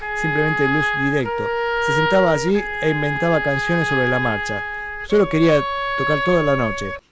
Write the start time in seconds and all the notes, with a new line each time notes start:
0.00 G#4
1.23 A#4
2.53 G#4
5.09 C#5